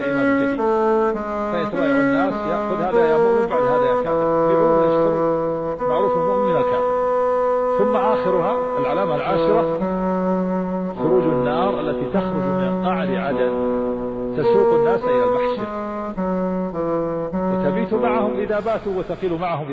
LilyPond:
\new Staff \with { instrumentName = "bassoon" } { \time 4/4 \tempo 4 = 104 cis'4 a4 gis4 cis'4 | gis4 ais4 b4 e4~ | e2 b2~ | b1 |
e4 fis2 b,4~ | b,4 fis2 b,4~ | b,4 ais4 b4 gis4 | fis4 e4 fis4 b,4 | }